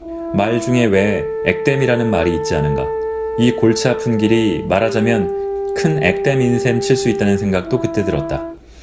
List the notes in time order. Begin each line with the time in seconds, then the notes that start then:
0.00 E4
0.94 A4
4.78 G4
7.61 E4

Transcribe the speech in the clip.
말 중에 왜 액땜이라는 말이 있지 않은가? 이 골치 아픈 길이 말하자면 큰 액땜 인 셈 칠 수 있다는 생각도 그때 들었다.